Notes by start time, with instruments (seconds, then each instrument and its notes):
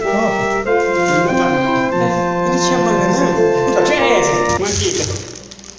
0.00 tuba G3, saxophone G4, flute A#4, trumpet E5
0.64 tuba A3, saxophone F4, flute C5, trumpet F5
0.95 tuba F3
1.27 tuba C4, trumpet G5
1.61 saxophone E4
1.91 tuba F3, saxophone F4, trumpet A5
3.33 tuba A3
3.96 tuba A#3, flute D5, trumpet A#5